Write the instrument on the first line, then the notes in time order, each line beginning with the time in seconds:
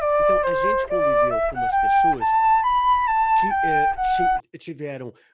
flute
0.00 D5
0.42 C5
0.89 D5
1.30 E5
1.54 F#5
1.71 G5
2.20 A5
2.63 B5
3.07 A5
3.50 G5
3.95 F#5